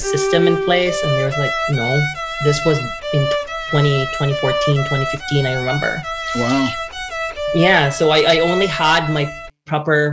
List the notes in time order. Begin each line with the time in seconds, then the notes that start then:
0.02 G4
0.84 D5
1.31 E5
1.73 F#5
2.15 E5
3.02 D5
3.47 E5
4.30 D5
4.75 E5
5.19 F#5
6.03 E5
6.92 F#5
7.10 E5
7.36 D5
7.79 E5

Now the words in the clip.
system in place. And there's like no this was in 20 2014 2015 i remember. Wow. Yeah so I, I only had my proper